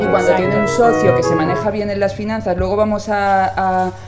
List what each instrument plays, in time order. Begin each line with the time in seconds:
0.00 tuba F#3, trombone C#4, horn A#4, trumpet F#5
0.22 trombone D#4
0.39 tuba C#3, trombone E4, horn G#4, trumpet E5
0.63 horn A#4
0.82 tuba D#3, trombone F#4, horn B4, trumpet D#5
1.04 tuba B2
1.22 tuba E3, trombone G#4, trumpet C#5
1.44 tuba C#3, trombone E4, horn A#4
1.52 horn G#4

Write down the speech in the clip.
Y cuando tiene un socio que se maneja bien en las finanzas, luego vamos a,